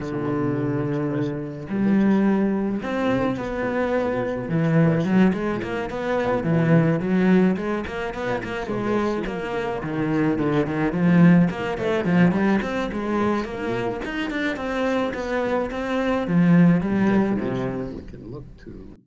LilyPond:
\new Staff \with { instrumentName = "cello" } { \time 4/4 \tempo 4 = 107 d2. g4~ | g4 c'4 b2 | e4 fis8 gis8 ais8 b4 e8~ | e8 fis4 gis8 ais8 b8 ais8 gis8~ |
gis8 ais4 dis4 d8 dis8 f8~ | f8 ais8 a8 f8 g8 c'8 gis4 | ais4 dis'8 d'8 c'4 b4 | c'4 f4 g4 c4 | }